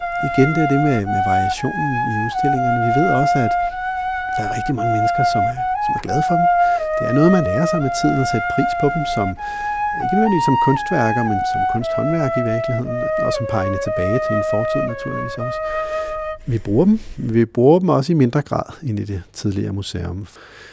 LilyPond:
\new Staff \with { instrumentName = "flute" } { \time 4/4 \tempo 4 = 117 f''2 fis''4 gis''4~ | gis''8 fis''8 f''2~ f''16 fis''8.~ | fis''4~ fis''16 f''4. fis''8 gis''8 fis''16~ | fis''16 f''4 dis''2 f''8.~ |
f''2~ f''16 gis''4~ gis''16 fis''8 | ais''4 gis''4 fis''4 e''4~ | e''4 dis''4 cis''4 dis''4~ | dis''4 cis''4 dis''2 | }